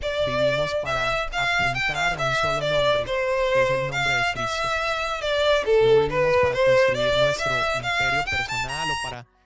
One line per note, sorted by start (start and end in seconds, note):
0.02 0.85 D5
0.85 1.28 E5
1.32 1.74 F5
1.74 1.94 G5
1.94 2.16 F5
2.18 2.60 E5
2.60 3.04 D5
3.06 3.91 C5
3.91 4.35 F5
4.35 5.21 E5
5.21 5.64 D5
5.65 6.09 A4
6.09 6.53 B4
6.53 6.94 C5
6.94 7.38 D5
7.38 7.82 E5
7.82 8.26 F5
8.26 8.47 G5
8.47 8.68 A5
8.68 9.11 A#5